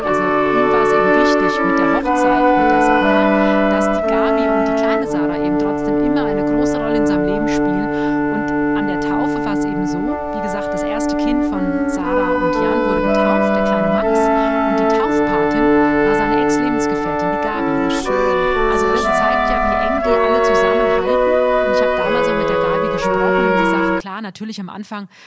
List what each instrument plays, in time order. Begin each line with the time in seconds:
0.00 bassoon D3, clarinet F#4, oboe A4, flute D5
1.05 bassoon D4
1.53 bassoon C#4, clarinet E4
2.00 bassoon B3, clarinet D4, oboe B4, flute F#5
2.56 bassoon A3
3.00 bassoon G3, flute E5
4.01 bassoon A3, clarinet C#4, oboe A4
5.01 bassoon D3, clarinet D4, flute F#5
10.05 bassoon D4
11.50 bassoon C#4
12.02 bassoon B3, oboe B4
12.53 bassoon A3
13.01 bassoon G3, flute E5
14.02 bassoon A3, clarinet C#4, oboe A4
15.02 bassoon D3, clarinet D4, flute F#5
17.02 bassoon D4
17.52 bassoon C#4, clarinet E4
18.02 bassoon B3, clarinet F#4, oboe D5
18.53 bassoon A3
19.00 bassoon G#3, clarinet B3, flute E5
20.01 bassoon A#3, clarinet F#4, oboe C#5
21.02 bassoon B3, oboe B4, flute D#5
22.02 bassoon E3, clarinet G#4, flute C#5
23.01 bassoon F#3, clarinet F#4, oboe A#4
23.53 clarinet E4